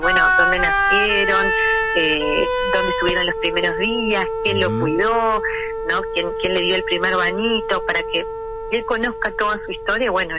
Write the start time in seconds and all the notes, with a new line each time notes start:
0.01 F#4
0.56 G4
1.08 A4
2.19 B4
3.26 A4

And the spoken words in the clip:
bueno, dónde nacieron, eh, dónde estuvieron los primeros días, quién lo cuidó, ¿no? ¿Quién, quién le dio el primer bañito para que él conozca toda su historia, bueno,